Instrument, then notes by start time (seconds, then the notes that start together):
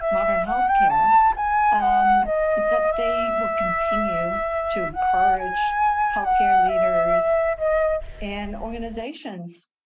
flute
0.00 E5
0.45 F#5
0.68 G5
0.89 A5
1.36 G#5
1.80 F#5
2.25 D#5
2.92 E5
4.92 F#5
5.38 G#5
6.24 F#5
6.68 E5
7.57 D#5